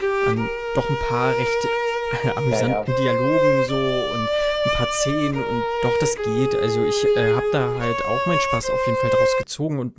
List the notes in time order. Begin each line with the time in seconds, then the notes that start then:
0.00 G4
0.37 A#4
2.87 C5
3.68 D5
5.33 A#4
6.16 G#4
7.80 C#5
8.63 C5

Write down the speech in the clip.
an doch ein paar recht äh, amüsanten Dialogen so und ein paar Szenen und doch, das geht. Also ich äh, habe da halt auch meinen Spaß auf jeden Fall draus gezogen und